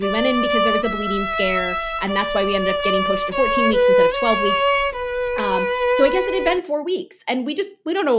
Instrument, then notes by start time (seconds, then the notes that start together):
violin
0.01 D5
0.83 E5
2.07 D5
3.31 C#5
3.72 B4
4.11 C#5
4.92 B4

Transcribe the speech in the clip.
We went in because there was a bleeding scare, and that's why we ended up getting pushed to 14 weeks instead of 12 weeks. Um, so I guess it had been four weeks, and we just we don't know